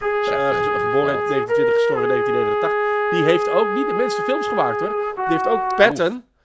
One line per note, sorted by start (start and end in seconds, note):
0.01 1.48 G#4
1.48 1.95 A#4
1.95 5.15 G#4
5.16 5.90 F#4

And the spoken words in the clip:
Scheffner, Eh, ge- geboren in inderdaad. 1920, gestorven in 1989. Die heeft ook niet de minste films gemaakt hoor. Die heeft ook Patton,